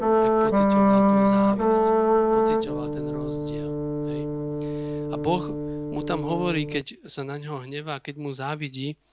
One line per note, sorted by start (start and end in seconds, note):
0.00 0.50 A3
0.50 1.56 G3
1.57 2.62 A3
2.62 6.81 D3